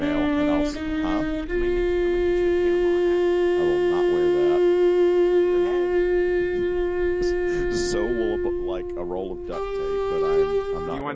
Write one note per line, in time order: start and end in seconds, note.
0.00 0.73 D4
0.74 1.47 D#4
1.47 9.52 F4
9.52 10.98 G4